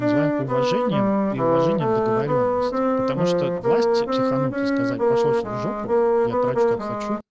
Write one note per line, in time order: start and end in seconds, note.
0.00 0.44 D4
0.47 0.90 B3
0.90 1.35 G3
1.36 1.79 E3
1.79 2.24 A3
2.26 2.71 B3
2.71 3.15 C4
3.15 3.60 F3
3.63 4.06 A#3
4.06 4.50 C4
4.50 4.95 C#4
4.98 5.43 A#3
5.43 5.87 G#3
5.87 6.30 A#3
6.30 6.52 B3
6.54 6.77 A#3
6.78 7.21 G#3